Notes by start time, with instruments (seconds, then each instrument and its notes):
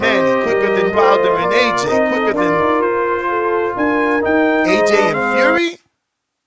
0.00 tuba C4, trombone G4, horn C5, trumpet D#5
0.47 tuba G3, horn A#4
0.92 tuba A3, trombone F4
0.99 horn C5
1.39 tuba A#3, horn A#4, trumpet D5
1.54 horn C5
1.63 horn A#4
1.85 tuba C4, trombone D#4, trumpet D#5
2.12 horn A4
2.31 tuba D4, trombone F4, horn A#4, trumpet D5
2.59 tuba D#4
2.78 tuba F4, trumpet C5
3.28 horn A4
3.75 tuba D4, horn A#4, trumpet G#5
4.21 trombone D#4, tuba D#4, trumpet G5
4.67 tuba G#3, horn C5, trumpet D#5
4.91 trombone D4, horn B4
5.13 trombone C4, horn C5, trumpet F5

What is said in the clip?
Manny, quicker than Wilder and AJ, quicker than AJ and Fury.